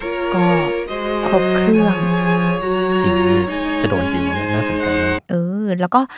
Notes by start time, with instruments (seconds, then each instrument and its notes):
0.00 cello A#3, viola F4, violin A#4 C#5
0.87 cello G#3, viola F#4, violin C5 D#5
1.31 cello F#3
1.73 cello F3, viola G#4, violin C#5 G#5
2.60 cello F#3, viola F#4, violin A#5
3.03 viola F4
3.47 cello G#3, viola D#4, violin G#5
3.90 viola C#4
4.34 viola D#4, violin C5
4.79 violin F#5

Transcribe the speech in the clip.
ก็ครบเครื่องจริงนี่จะโดนจริงนะเนี่ยน่าสนใจมาก เออ แล้วก็